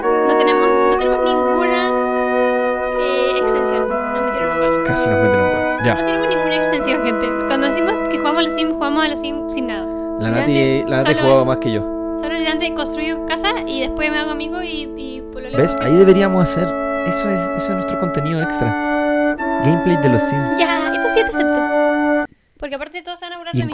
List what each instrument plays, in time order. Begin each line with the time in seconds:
0.00 bassoon A#3, horn D#4, flute F#4, trumpet C#5
0.52 horn C#4
0.97 horn B3, bassoon B3, trumpet D#5
2.91 horn F#4, flute B4
3.40 bassoon A3
3.86 bassoon G#3, horn B3, trumpet E5
4.39 bassoon E3, horn E4
4.84 bassoon B3, trumpet F#5
5.32 horn D#4
5.77 bassoon E3, horn E4, trumpet G#5
6.28 horn D#4
6.78 bassoon G#3, horn E4, trumpet E5
8.71 bassoon A3, flute A4, trumpet C#5
15.46 horn C#4
15.53 trumpet E5
18.38 bassoon D4, horn D4, trumpet F#5
19.36 bassoon C#4, horn E4, trumpet A5
19.84 horn D4
20.32 horn E4
20.83 trumpet G5
21.29 horn D4, bassoon D4, trumpet F#5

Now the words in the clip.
No tenemos, no tenemos ninguna eh, extensión. Nos metieron un gol. Casi nos meten un gol. Ya. No tenemos ninguna extensión, gente. Cuando decimos que jugamos a los Sims, jugamos a los Sims sin nada. La Nati, la Nati solo- jugaba más que yo. Solo delante construyo casa y después me hago amigo y, y pololeo ¿Ves? Ahí deberíamos hacer. Eso es, eso es nuestro contenido extra. Gameplay de los Sims. Ya, eso sí te acepto. Porque aparte todos se van a burlar Y de en mí.